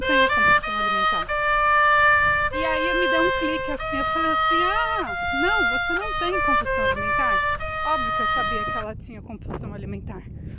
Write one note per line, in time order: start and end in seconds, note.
0.01 0.28 C5
0.28 0.60 D5
0.62 1.25 D#5
1.27 2.51 D5
2.51 3.77 C5
3.78 5.05 D#5
5.06 6.00 F5
6.00 6.32 D#5
6.32 6.63 D5
6.64 6.95 C5
6.95 7.58 D5
7.59 8.84 D#5